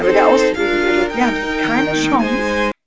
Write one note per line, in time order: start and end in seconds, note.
0.00 0.55 C4
0.00 0.56 D#4
0.00 0.55 A4
0.00 0.54 C5
0.54 1.10 D4
0.54 1.10 F4
0.54 2.20 A#4
0.54 1.08 F5
1.08 1.64 D#4
1.08 2.72 D#4
1.08 2.17 G5
1.64 2.19 D#3
2.19 2.72 G#3
2.19 2.72 C5
2.19 2.72 G#5